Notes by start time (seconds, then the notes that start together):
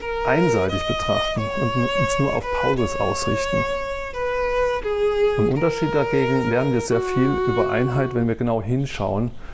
0.00 A#4
0.68 D#5
1.37 C#5
2.41 B4
2.76 C#5
4.13 B4
4.82 G#4
5.55 A#4
6.89 F#4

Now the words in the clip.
einseitig betrachten und uns nur auf Paulus ausrichten. Und im Unterschied dagegen lernen wir sehr viel über Einheit, wenn wir genau hinschauen,